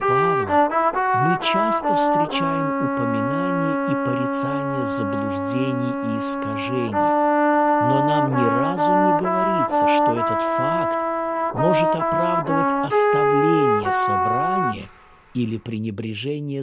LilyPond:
\new Staff \with { instrumentName = "trombone" } { \time 4/4 \tempo 4 = 130 g'4 d'8 e'8 fis'4 e'4 | d'4 cis'2.~ | cis'1~ | cis'2. d'4~ |
d'2 cis'4 d'4 | e'4 d'4 e'2~ | e'4 dis'4 e'4 cis'4 | gis'2 fis'2 | }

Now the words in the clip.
Павла– мы часто встречаем упоминания и порицания заблуждений и искажений, но нам ни разу не говорится, что этот факт может оправдывать оставление собрания или пренебрежение